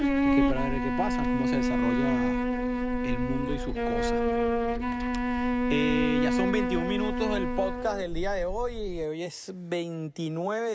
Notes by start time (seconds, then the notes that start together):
0.00 C#4
0.54 B3
3.74 A#3
4.81 B3